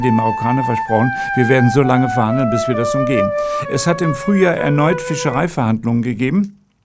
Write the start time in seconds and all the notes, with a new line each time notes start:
0.00 A5
0.87 G5
1.80 F#5
2.27 E5
2.72 D5
3.63 C#5
4.55 B4